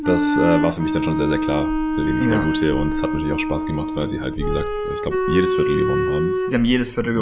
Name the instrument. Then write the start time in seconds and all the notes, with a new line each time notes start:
clarinet
0.00 D4
0.76 D#4
4.37 G#4
5.08 F#4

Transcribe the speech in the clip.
Das äh, war für mich dann schon sehr, sehr klar, für wen ich ja. der Gute. Und es hat natürlich auch Spaß gemacht, weil sie halt, wie gesagt, ich glaube, jedes Viertel gewonnen haben. Sie haben jedes Viertel ja.